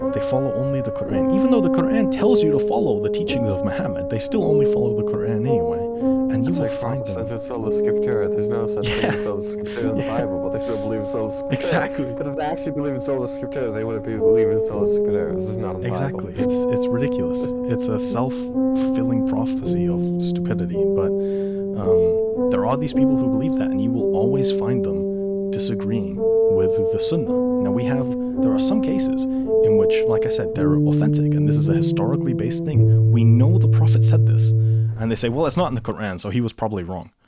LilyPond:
\new Staff \with { instrumentName = "tuba" } { \time 4/4 \tempo 4 = 55 cis'4 c'4 gis4 cis'4 | gis4 ais8 c'8 cis'4 gis4~ | gis4 cis'2.~ | cis'4 a8 gis8 fis4 b4~ |
b4 c'4 f4 g4 | a8 b8 c'4 g2 | a4 b4 c'4 a4 | d4 e4 a,2 | }